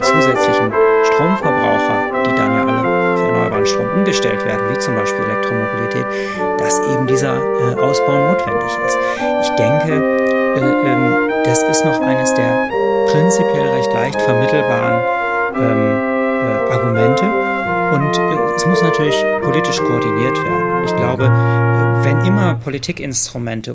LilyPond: <<
  \new Staff \with { instrumentName = "trumpet" } { \time 4/4 \tempo 4 = 85 e''8 d''8 c''4 d''4 e''8 f''16 g''16 | f''8 e''8 d''2.~ | d''2. f''4 | d''4 g''4 dis''4 f''4 |
g''4 gis''4 ais''2 | gis''4 f''4 e''2 | f''4. dis''8 d''4 dis''8 d''8 | c''2 ais'2 | }
  \new Staff \with { instrumentName = "horn" } { \time 4/4 g'4 a'4 g'2 | a'4 b'2.~ | b'4 a'4 ais'4 c''4 | ais'8 c''8 d''4 c''4. ais'8~ |
ais'4 c''4 cis''2 | c''4. ais'8 c''2~ | c''4 ais'8 a'8 ais'2~ | ais'4 a'4 f'2 | }
  \new Staff \with { instrumentName = "trombone" } { \time 4/4 c'8 d'8 e'4 d'4 c'4~ | c'4 g'2.~ | g'4 d'4 g'4 f'4~ | f'4 d'4 g'4 f'4 |
dis'2 ais2 | dis'4 f'4 g'2 | c'4 f'2 dis'8 f'8 | g'4 f'8 dis'8 cis'2 | }
  \new Staff \with { instrumentName = "tuba" } { \time 4/4 c'8 b8 a4 b4 c'4 | f4 g2.~ | g4 fis4 g4 a4 | ais4 b4 c'4 d'4 |
dis'4 c'4 g2 | gis4 cis'4 c'4. ais8 | a8 g8 f4 ais8 a8 g8 f8 | dis4 f4 ais,2 | }
>>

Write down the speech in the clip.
zusätzlichen Stromverbraucher, die dann ja alle auf erneuerbaren Strom umgestellt werden, wie zum Beispiel Elektromobilität, dass eben dieser äh, Ausbau notwendig ist. Ich denke, äh, ähm, das ist noch eines der prinzipiell recht leicht vermittelbaren ähm, äh, Argumente. Und äh, es muss natürlich politisch koordiniert werden. Und ich glaube, mhm. wenn immer Politikinstrumente